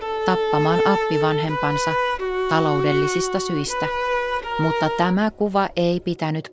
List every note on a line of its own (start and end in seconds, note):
0.00 1.46 A4
1.49 2.19 B4
2.19 3.65 F#4
3.69 4.42 B4
4.42 5.16 A#4